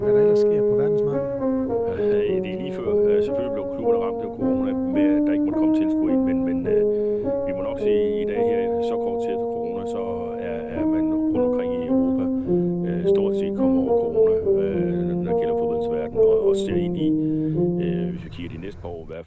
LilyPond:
\new Staff \with { instrumentName = "tuba" } { \time 4/4 \tempo 4 = 106 gis2 cis'8 c'8 ais8 gis8 | fis4 gis8. cis'4 ais4 c'16~ | c'8. d'4 dis'4 c'4 gis16~ | gis8. cis'4 gis4 ais4~ ais16~ |
ais2. dis'4 | b4 c'4 f4 g4 | c'8 ais8 a8 g8 f4 ais4~ | ais8 a8 g8 f8 dis4 f4 | }